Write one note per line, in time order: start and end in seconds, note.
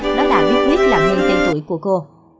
0.00 0.77 B3
0.00 0.77 D4
0.00 1.53 G4
0.00 0.75 D5
0.75 1.53 C4
0.75 1.15 C4
0.75 1.14 E5
1.15 1.53 D4
1.15 1.53 F5